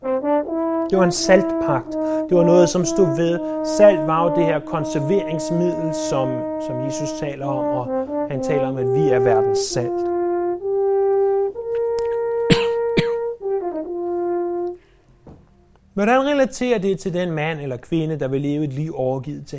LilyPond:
\new Staff \with { instrumentName = "horn" } { \time 4/4 \tempo 4 = 130 c'8 d'8 e'4 f'8 e'4. | dis'4 d'4 e'4 dis'4~ | dis'4 d'4 dis'2~ | dis'1 |
d'4 c'8 d'8 c'4 g'4~ | g'4 f'2 g'4~ | g'4 ais'2.~ | ais'4 g'8 f'16 dis'16 f'2 | }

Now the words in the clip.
Det var en saltpagt. Det var noget, som stod ved. Salt var jo det her konserveringsmiddel, som, som Jesus taler om, og han taler om, at vi er verdens salt. Hvordan relaterer det til den mand eller kvinde, der vil leve et liv overgivet til